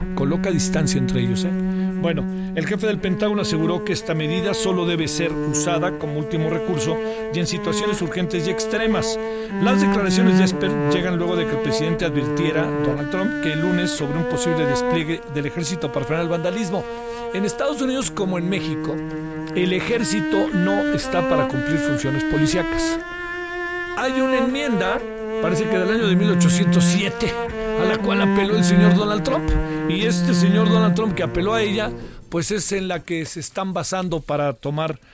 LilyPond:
\new Staff \with { instrumentName = "cello" } { \time 4/4 \tempo 4 = 60 fis2. gis4 | a4 d4 a4. gis8 | a4. g8 fis8 d8 a4 | d4 d'4 b4 ais4~ |
ais2 dis2 | dis'8 d'8 c'8 d'8 dis'8 e'8 f'4 | c'8 ais8 a4 f4 ais8 a8 | g8 f8 dis4 f4 ais,4 | }